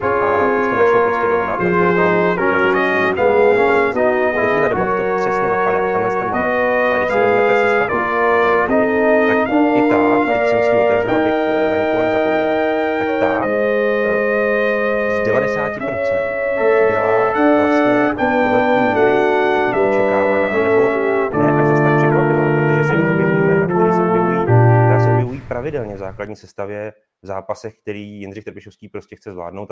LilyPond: <<
  \new Staff \with { instrumentName = "trumpet" } { \time 4/4 \tempo 4 = 76 cis''2 c''4 ais'8 dis''8 | f''4 dis''4 cis''2 | dis''4 f''4 d''4 dis''4 | f''2 g''2~ |
g''4 dis''2. | e''2 fis''4 g''4 | fis''4 e''2 d''4 | ais'2 a'4 g'4 | }
  \new Staff \with { instrumentName = "horn" } { \time 4/4 gis'4 ais'4 gis'4 fis'4 | gis'4 fis'8 gis'8 ais'2 | b'2 ais'4 a'4 | ais'4 d''4 dis''2~ |
dis''8 cis''8 c''2. | cis''2 d''4 b'4 | fis'4 b'4 a'8 g'8 f'4~ | f'4 g'4 f'2 | }
  \new Staff \with { instrumentName = "trombone" } { \time 4/4 f'2~ f'8 dis'8 cis'4 | b8 cis'8 dis'8 e'8 fis'2~ | fis'4 gis'4 f'4 dis'4 | d'8 f'8 ais'2.~ |
ais'4 gis'2.~ | gis'4 a'2 d'4~ | d'2 cis'4 a4~ | a4 g4 a4 d'4 | }
  \new Staff \with { instrumentName = "tuba" } { \time 4/4 cis'8 c'8 ais4 f4 fis4 | gis8 ais8 b4 fis2 | b4 gis4 ais4 c'4 | d'4 ais4 dis'2~ |
dis'4 gis2. | cis'4 a4 d'4 b4 | a4 g4 a4 d4~ | d4 e4 f4 ais,4 | }
>>